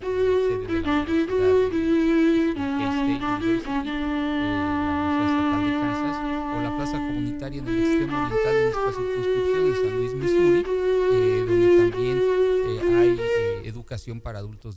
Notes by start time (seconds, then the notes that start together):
0.02 F#4
0.68 E4
0.84 D4
1.07 E4
1.28 F#4
1.71 E4
2.55 C#4
3.20 D4
3.40 E4
3.65 C#4
3.85 D4
7.66 E4
8.09 D4
8.30 A4
8.73 G4
8.93 F#4
10.21 F4
10.65 F#4
11.47 F4
11.93 F#4
12.80 F4
13.18 A#4